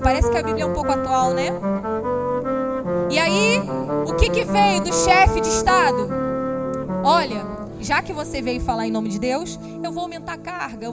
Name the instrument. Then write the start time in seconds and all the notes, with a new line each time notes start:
bassoon
0.00 C4
0.21 A#3
0.41 A3
0.58 F3
0.81 C4
1.20 F3
1.61 G3
1.82 A3
2.02 B3
2.43 C4
2.83 F3
3.25 G3
3.66 C3
3.86 D3
4.07 E3
4.25 F3
4.46 G3
4.87 E3
5.24 A3
5.65 B3
6.08 C4
6.87 F#3
7.27 G#3